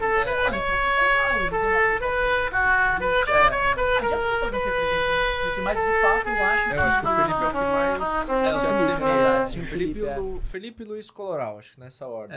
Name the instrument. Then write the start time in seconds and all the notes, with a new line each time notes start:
oboe
0.00 A4
0.26 B4
0.52 C#5
1.51 A4
2.00 B4
2.52 F#4
3.00 B4
3.26 D5
3.51 C#5
3.76 B4
4.02 A#4
4.52 B4
5.75 A4
6.25 G#4
6.76 F#4
7.04 E4
7.27 D#4
7.52 C#4
7.99 D#4
8.28 C4
8.51 C#4
8.99 C4